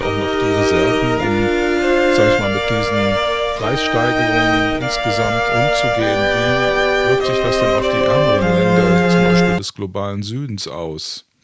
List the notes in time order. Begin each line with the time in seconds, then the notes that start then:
0.00 D#4 G4 A#4 D#5
1.19 D4 F4 F5
1.81 C5
2.40 A#3 A#4 D5
3.60 D#4 D#5 G5
4.80 A#3 D5 F5
5.98 B3 G4 G5
7.20 C4 C5 D#5
7.82 D5
8.41 F3 G#4 F5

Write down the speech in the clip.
auch noch die Reserven, um, sage ich mal, mit diesen Preissteigerungen insgesamt umzugehen. Wie wirkt sich das denn auf die ärmeren Länder, zum Beispiel des globalen Südens, aus?